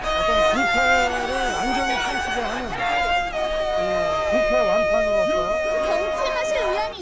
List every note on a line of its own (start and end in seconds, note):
0.03 0.55 D#5
0.55 1.09 F5
1.09 2.76 F#5
2.78 3.32 F5
3.32 6.93 D#5